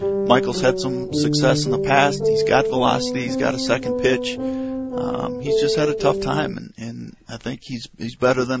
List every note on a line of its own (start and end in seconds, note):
0.00 0.52 G3
0.53 1.08 F#3
1.11 1.64 D3
1.64 2.19 G3
2.19 2.73 A3
2.73 3.27 B3
3.27 3.82 C4
3.82 4.37 B3
4.37 4.90 C4
4.90 5.44 B3
5.45 5.99 A3
5.99 6.53 G3